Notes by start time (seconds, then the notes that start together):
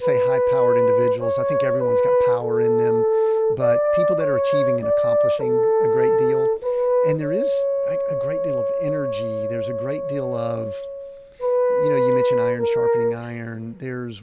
0.00 B4
1.19 C#5
1.80 B4
2.40 A4
3.59 D5
4.19 C#5
4.82 D5
5.39 A4
6.62 B4
7.19 C#5
11.39 B4
12.59 A#4